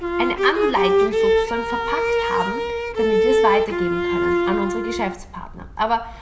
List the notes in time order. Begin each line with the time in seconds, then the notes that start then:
0.00 F4
0.37 G4
0.55 G#4
0.75 G4
1.11 A4
1.47 A#4
2.94 A4
3.70 F4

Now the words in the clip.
eine Anleitung sozusagen verpackt haben, damit wir es weitergeben können an unsere Geschäftspartner. Aber